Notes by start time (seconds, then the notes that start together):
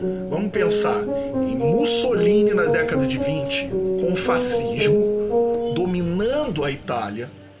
0.00 F#3
0.53 G#3
1.06 C#4
1.33 C4
1.60 A#3
2.13 G#3
2.65 A#3
2.93 C4
3.16 C#4
3.70 F#3
4.25 B3
4.49 A#3
4.77 G#3
5.30 A#3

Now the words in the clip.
vamos pensar, em Mussolini na década de 20, com o fascismo dominando a Itália,